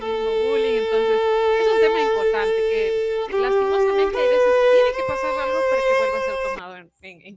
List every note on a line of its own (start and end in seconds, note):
0.00 3.29 A4
3.31 4.13 G4
4.13 4.92 B4
4.92 6.57 C5